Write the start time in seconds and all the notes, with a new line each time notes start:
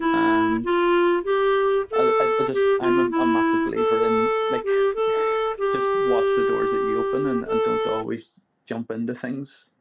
0.00 E4
0.63 F4
1.23 G4
1.90 A4
2.52 G4
2.80 F4
3.09 E4
3.73 A4
4.64 G4
4.94 A4
5.58 G4
7.45 A4